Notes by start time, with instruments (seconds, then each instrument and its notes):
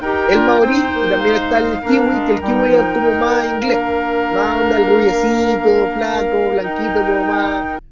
0.00 bassoon D#4, clarinet G4, oboe A#4, flute G5
0.31 bassoon D4, clarinet F4
0.60 bassoon C4, clarinet D#4, oboe C5
0.94 bassoon A#3
1.19 bassoon G#3, flute F5
1.81 bassoon A#3, clarinet D4, oboe A#4
2.11 bassoon G#3
2.40 bassoon G3, clarinet D#4, flute G5
2.68 bassoon F3
3.01 bassoon D#3
3.60 bassoon A#3, clarinet D4, flute F5
6.60 clarinet D#4, bassoon D#4, flute G5